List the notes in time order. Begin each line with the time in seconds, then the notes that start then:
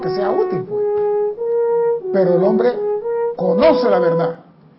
0.00 F#4
0.67 G#4
1.37 A#4
2.00 F#4
2.70 G#4
3.01 A#4
3.37 B4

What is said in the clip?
que sea útil, pues. Pero el hombre conoce la verdad